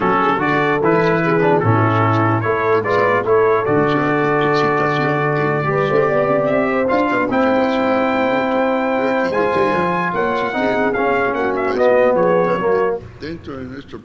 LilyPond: <<
  \new Staff \with { instrumentName = "trumpet" } { \time 4/4 \tempo 4 = 148 a'4 d''4 b'2 | a'2 cis''4 d''4 | cis''4 d''2.~ | d''1 |
e''4 f''4 g''2~ | g''2. gis''4~ | gis''4 fis''2 f''4 | fis''8 e''8 dis''4 cis''2 | }
  \new Staff \with { instrumentName = "horn" } { \time 4/4 fis'8 gis'8 a'2 gis'4 | e'2 a'4 b'4 | a'1~ | a'2 b'8 c''8 d''4~ |
d''8 c''4 b'8 c''2~ | c''1~ | c''4 cis''4 gis'2 | fis'2 gis'4 fis'4 | }
  \new Staff \with { instrumentName = "trombone" } { \time 4/4 cis'4 fis'4 e'4. d'8 | cis'2 e'4 f'4 | e'4 fis'2.~ | fis'2 g'2~ |
g'4 f'4 e'2~ | e'2. f'4~ | f'2 dis'4 cis'4~ | cis'4 b2 ais4 | }
  \new Staff \with { instrumentName = "tuba" } { \time 4/4 fis4 d4 e2 | a,2 a4 gis4 | a4 d2.~ | d2 g8 a8 b4 |
c'4 d'4 c'2~ | c'2. gis8 g8 | f4 ais4 c'4 cis'4 | ais4 b4 f4 fis4 | }
>>